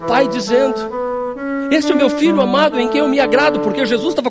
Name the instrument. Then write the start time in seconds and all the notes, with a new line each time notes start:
bassoon
0.00 E3
0.46 A3
0.90 B3
1.35 C#4
1.80 D4
2.23 G3
2.70 A3
3.17 D3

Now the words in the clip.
Pai dizendo: Este é meu filho amado em quem eu me agrado, porque Jesus estava